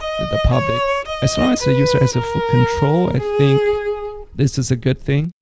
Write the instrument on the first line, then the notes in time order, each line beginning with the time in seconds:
violin
0.00 D#5
0.51 C#5
1.05 D#5
1.60 B4
2.12 A#4
3.16 G#4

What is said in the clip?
the public. As long as the user has a full control, I think this is a good thing.